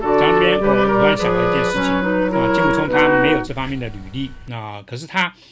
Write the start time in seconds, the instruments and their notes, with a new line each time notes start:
0.00 bassoon D3, clarinet F#4, oboe A4, flute D5
0.58 bassoon G3, clarinet G4, oboe B4
0.87 oboe A#4
1.17 bassoon F3, clarinet G#4, oboe B4
1.73 bassoon F#3, clarinet C#4, flute C#5
2.01 clarinet D#4, flute B4
2.30 clarinet E4, oboe A#4, flute C#5
2.85 bassoon B2, clarinet D#4, oboe F#4, flute B4